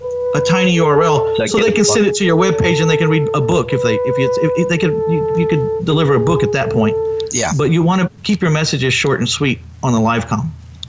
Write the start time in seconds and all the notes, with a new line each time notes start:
0.00 B4
0.73 A4
1.47 G#4
2.20 A4
3.66 B4
4.74 A4
5.86 G#4
6.60 A4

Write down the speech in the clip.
a tiny URL So so, they can send it to your web page and they can read a book if they if, you if they could you, you could deliver a book at that point Yeah. but you want to keep your messages short and sweet on the live com.